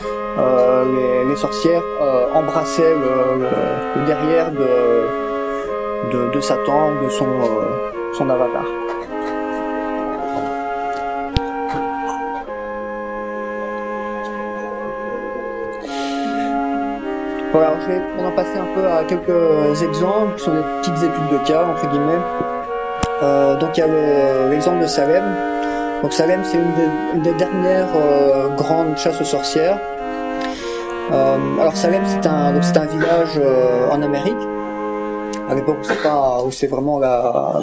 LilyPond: <<
  \new Staff \with { instrumentName = "flute" } { \time 4/4 \tempo 4 = 53 dis''2 e''4 fis''4 | e''4 dis''2 cis''4 | dis''4 f''4 g''4 gis''4~ | gis''2 f''4 dis''4~ |
dis''2 f''2 | fis''4 gis''8 fis''8 f''4 fis''4 | gis''8 fis''8 f''2 cis''4 | dis''4. cis''8 c''2 | }
  \new Staff \with { instrumentName = "saxophone" } { \time 4/4 c''2 cis''4 dis''4 | cis''4 c''2 ais'4 | gis'2 ais'4 c''4~ | c''2 gis'4 g'4 |
gis'4 c''4 cis''2~ | cis''4 dis''4 ais'2 | gis'2. ais'4~ | ais'4 gis'8 g'8 gis'2 | }
  \new Staff \with { instrumentName = "clarinet" } { \time 4/4 gis'2. a'4 | gis'2. f'4 | dis'4 cis'2 dis'4~ | dis'2 cis'4 dis'4~ |
dis'4 gis'2. | ais'4 gis'2 fis'4 | dis'4 cis'4. dis'8 f'4 | ais4 dis'2. | }
  \new Staff \with { instrumentName = "cello" } { \time 4/4 gis2 cis'4 c'4 | cis'4 gis2 ais4 | c'4 cis'4 ais4 gis4~ | gis2 cis'2 |
c'4 gis4 cis'4 b4 | ais4 c'4 d'4 dis'4 | c'4 cis'4. c'8 ais8 gis8 | g8 f8 dis4 gis2 | }
>>